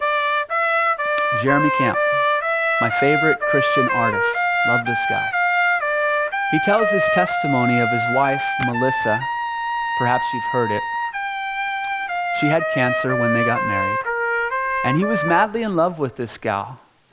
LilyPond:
\new Staff \with { instrumentName = "trumpet" } { \time 4/4 \tempo 4 = 124 d''4 e''4 d''4 c''4 | d''4 e''4 f''4 d''4 | c''8 ais'8 f''4 g''4 f''4 | d''4 g''4 dis''4 f''4~ |
f''4 g''4 a''4 ais''4~ | ais''2. g''4~ | g''4 f''4 dis''4 d''4 | c''4 ais'4 c''4 d''4 | }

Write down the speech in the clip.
Jeremy Camp, my favorite Christian artist. Love this guy. He tells his testimony of his wife, Melissa. Perhaps you've heard it. She had cancer when they got married. And he was madly in love with this gal.